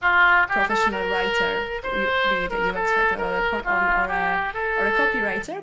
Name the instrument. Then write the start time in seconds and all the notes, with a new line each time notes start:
oboe
0.01 F4
0.48 G4
0.68 A4
0.91 A#4
1.83 C5
2.50 A#4
2.74 A4
3.17 A#4
3.64 F4
4.08 G4
4.53 A4